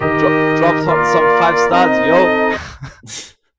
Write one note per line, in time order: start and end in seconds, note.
0.00 0.86 D#3
0.00 0.84 G4
0.00 2.14 A#4
0.00 0.85 D#5
0.86 1.70 A#3
0.86 1.70 F4
0.86 1.71 D5
1.70 2.56 C4
1.70 2.56 D#4
1.70 2.57 D#5
2.14 2.57 A4